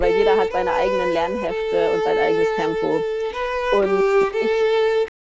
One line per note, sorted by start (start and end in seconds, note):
0.01 0.50 A4
0.50 1.48 B4
1.48 3.32 A4
3.32 3.82 B4
3.83 4.33 G4
4.33 5.07 A4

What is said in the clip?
weil jeder hat seine eigenen Lernhefte und sein eigenes Tempo. Und ich